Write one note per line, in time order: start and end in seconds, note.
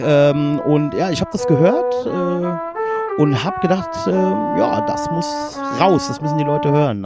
0.00 1.36 E4
1.36 2.05 B3
2.06 2.41 C#4
2.41 2.75 E4
2.75 3.08 A4
3.08 3.42 G4
3.46 3.78 F#4
3.78 4.12 E4
4.13 5.51 D4
5.52 6.20 C#4
6.20 6.89 D4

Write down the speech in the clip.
Ähm, und ja, ich habe das gehört äh, und habe gedacht, äh, ja, das muss raus, das müssen die Leute hören.